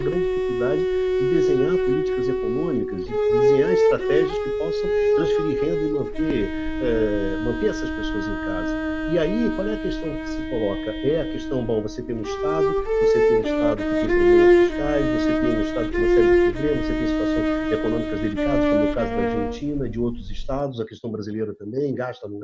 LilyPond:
\new Staff \with { instrumentName = "viola" } { \time 4/4 \tempo 4 = 98 fis'1~ | fis'4 gis'4 a'8 fis'8 gis'4~ | gis'2 dis'2~ | dis'1~ |
dis'1 | g'4 a'4 d'8 dis'8 f'4 | dis'2 f'4 dis'4~ | dis'2 d'4 ais4 | }